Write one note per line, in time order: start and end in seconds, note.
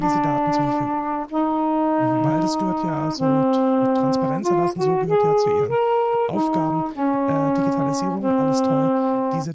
0.00 1.26 D4
1.29 3.16 D#4
3.16 4.41 C4
4.41 4.73 F4
4.75 5.06 F#4
5.06 5.67 G#4
5.67 6.30 A#4
6.30 6.92 D#4
6.92 8.18 C#4
8.18 9.45 C4